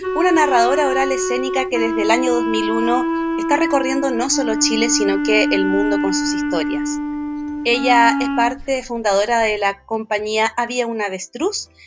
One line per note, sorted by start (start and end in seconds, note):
0.00 1.71 F#4
1.71 4.28 E4
4.28 7.69 D4
7.69 8.55 C#4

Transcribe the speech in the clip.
una narradora oral escénica que desde el año 2001 está recorriendo no solo Chile, sino que el mundo con sus historias. Ella es parte fundadora de la compañía Había una avestruz